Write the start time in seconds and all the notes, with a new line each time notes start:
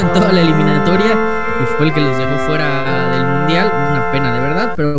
0.00 F3 A4 C5 F5
0.46 G3
0.95 A3
1.42 A#3
1.91 C4 G4 E5
2.85 F3 A4 F5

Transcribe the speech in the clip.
en toda la eliminatoria y fue el que los dejó fuera del Mundial. Una pena de verdad, pero